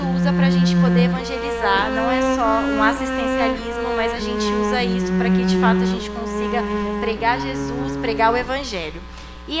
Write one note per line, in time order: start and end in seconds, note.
0.00 1.16 F3
1.16 1.76 A#3
1.81 2.39 C4
2.39 2.96 C#4
2.96 3.56 C4
3.58 4.18 A#3
4.18 4.78 G#3
4.78 5.97 F#3
5.97 7.17 G#3
7.17 8.37 C#3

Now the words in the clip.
usa para a gente poder evangelizar, não é só um assistencialismo, mas a gente usa isso para que de fato a gente consiga pregar Jesus, pregar o Evangelho. E